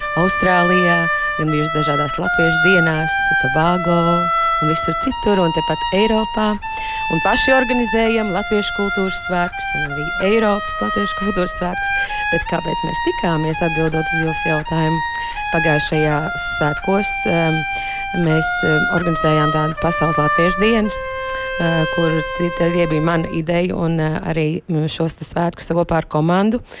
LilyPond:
\new Staff \with { instrumentName = "oboe" } { \time 4/4 \tempo 4 = 82 d''2 e''4 f''4 | g''4 e''2 ais''4~ | ais''4 a''2 f''4~ | f''4 g''8 f''8 dis''2 |
g''8 gis''8 ais''4. gis''8 g''8 gis''8 | ais''4 gis''8. g''16 f''4 g''4~ | g''4 f''4 dis''4 d''4~ | d''8 c''2.~ c''8 | }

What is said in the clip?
Austrālijā, gan bijuši dažādās latviešu dienās, Tobago un visur citur, un tepat Eiropā. Un paši organizējam latviešu kultūras svētkus un arī Eiropas latviešu kultūras svētkus. Bet kāpēc mēs tikāmies, atbildot uz jūsu jautājumu, pagājušajā svētkos um, mēs um, organizējām tādu pasaules latviešu dienas kur tie bija mana ideja, un uh, arī šos svētkus kopā ar komandu